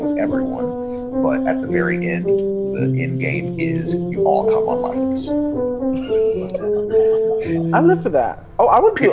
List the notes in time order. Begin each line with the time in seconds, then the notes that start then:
0.00 D4
0.29 C4
0.57 B3
1.12 C4
1.67 F3
2.23 G3
2.77 C3
3.32 F3
3.55 E3
3.86 F3
4.15 G3
4.42 A3
4.67 B3
4.93 C4
5.26 D4
5.55 B3
5.79 C4
6.08 A3
6.34 F#3
6.60 G#3
6.89 A3
7.45 E3